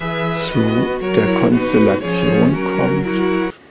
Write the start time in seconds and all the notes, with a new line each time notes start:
0.00 E3 G#4 B4 E5
0.48 B3 F#4 D#5
1.00 F#3 A#4 C#5
1.26 E4
1.50 B2 D#4 F#4 B4
2.00 F3 C#4 G#4 C#5
2.51 F#3 F#4 A#4
3.02 E4 F#4 A#4